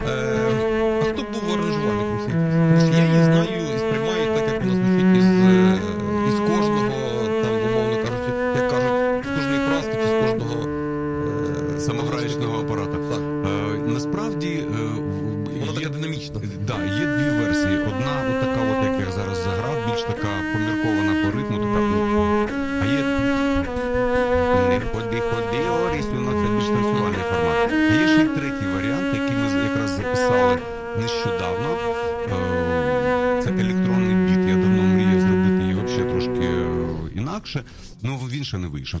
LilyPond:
\new Staff \with { instrumentName = "cello" } { \time 4/4 \tempo 4 = 52 a4 gis4 e4 a4 | fis4 gis4 a4 b4 | cis'8 a8 d2.~ | d2~ d8 d'4 c'8~ |
c'8 ais4 dis'4 gis4 cis'8~ | cis'8 b4 ais4 gis4 ais8 | dis'8 cis'4. b8 ais4. | b4 fis2 b,4 | }